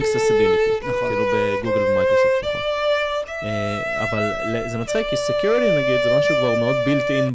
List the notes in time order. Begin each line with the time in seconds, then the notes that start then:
0.00 A4
0.81 B4
1.64 C5
2.42 D5
3.27 E5
4.87 D5